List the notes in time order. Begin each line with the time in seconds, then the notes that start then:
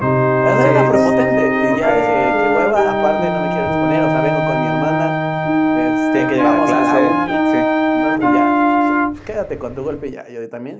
0.00 C3 D#4 G4 C5
0.90 C4 D#5
1.80 A#3 D4 A#4 F5
2.31 G#3
2.74 G3 D#4 G5
3.17 F3
3.65 D#3
5.45 D#4
6.35 D4 F4 G#5
7.27 D#4 G5
8.20 D4 F4 F5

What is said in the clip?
O sea, Sí, era prepotente. Y ya ok. dije, qué hueva, aparte no me quiero exponer, o sea, vengo con mi hermana. Este, que llegar vamos a a, la uni. Sí. Entonces, pues ya, pues, ya, pues, quédate con tu golpe, ya, yo también.